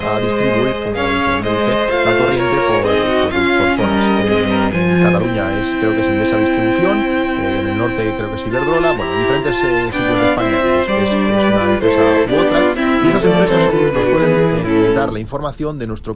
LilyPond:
<<
  \new Staff \with { instrumentName = "violin" } { \time 4/4 \tempo 4 = 127 dis''2 f''4 dis''4 | f''4 cis''4 dis''4 f''4 | dis''2 gis''4 g''4~ | g''1~ |
g''2 a''4 ais''4 | a''4 g''8 f''8 e''4 d''4~ | d''4 c''4 d''4 e''4 | d''8 c''8 b'2 a'4 | }
  \new Staff \with { instrumentName = "violin" } { \time 4/4 c''2 cis''4 c''4~ | c''4 ais'4 gis'8 fis'8 f'4 | ais'4 gis'8 ais'8 c''2~ | c''1~ |
c''1~ | c''4 d''4 c''2 | b'4 a'4 g'8 f'8 e'4 | a'4. gis'16 fis'16 gis'4 e'4 | }
  \new Staff \with { instrumentName = "viola" } { \time 4/4 gis'1 | f'2 dis'4 cis'4~ | cis'4 c'4 f'4 e'4~ | e'1~ |
e'2 f'4 g'4 | f'4 d'4 e'8 f'8 g'8 d'8 | g'8 f'8 e'4 d'4 c'8 b8 | a8 c'8 f'8 d'8 b8 e'16 d'16 cis'4 | }
  \new Staff \with { instrumentName = "cello" } { \time 4/4 gis2 cis'4 gis4 | a4 ais4 c'4 cis'4 | g4 gis8 g8 f4 c'4~ | c'1~ |
c'2 f'4 e'4 | f'4 b4 c'4 g4~ | g4 a4 b4 c'8 c8 | f8 e8 d8 b,8 e4 a,4 | }
>>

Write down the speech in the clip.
a distribuir, como en su nombre dice, la corriente por, por, por zonas. Eh, en Cataluña es, creo que es Endesa Distribución, eh, en el norte creo que es Iberdrola, bueno, en diferentes eh, sitios de España pues es, es, una empresa u otra, y esas empresas son, nos pueden dar la información de nuestro